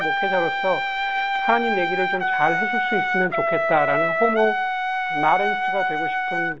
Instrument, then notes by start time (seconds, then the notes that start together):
trumpet
0.00 G5
2.20 F#5
3.31 E5
4.35 F#5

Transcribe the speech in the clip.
목회자로서 하나님 얘기를 좀잘 해줄 수 있으면 좋겠다라는 호모 나렌스가 되고 싶은